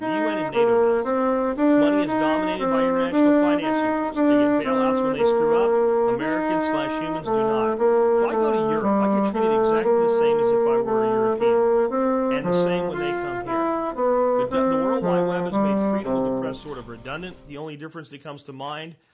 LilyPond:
\new Staff \with { instrumentName = "bassoon" } { \time 4/4 \tempo 4 = 116 dis'4 ais4 c'4 d'4 | dis'4 c'4 d'4 dis'4 | d'4 c'4 ais2 | dis'2 a4 ais4 |
a4 g4 a4 ais4~ | ais4 a4 ais4 c'4 | f4 f'4 e'4 b4 | c'4 f4 g4 c4 | }